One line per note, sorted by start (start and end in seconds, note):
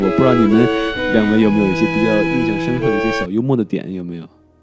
0.00 0.25 C#4
0.00 0.93 E4
0.00 0.48 G#4
0.00 0.48 E5
0.27 0.48 B3
0.48 0.94 A3
0.48 0.95 C#5
0.48 1.41 F#5
0.95 1.41 B3
0.95 1.38 D#4
0.95 2.81 B4
1.38 2.78 E3
1.38 3.24 E4
1.38 2.80 G#5
2.78 3.25 A3
2.78 3.26 C#5
2.78 3.26 G5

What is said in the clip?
我不知道你们两位有没有一些比较印象深刻的一些小幽默的点，有没有？